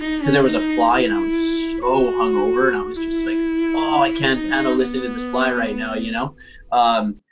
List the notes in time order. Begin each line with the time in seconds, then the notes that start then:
0.00 D#4
0.20 C#4
0.44 D#4
0.93 E4
1.82 F#4
2.96 E4
4.33 D#4
4.79 B3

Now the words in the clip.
because there was a fly and i was so hungover and i was just like oh i can't handle listening to this fly right now you know? Um